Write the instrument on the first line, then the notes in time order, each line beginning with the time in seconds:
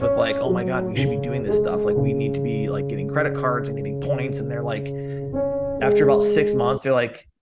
tuba
0.00 C#4
0.47 F#3
0.96 C#3
1.47 G#3
1.96 C#3
5.32 C#4
5.80 G#3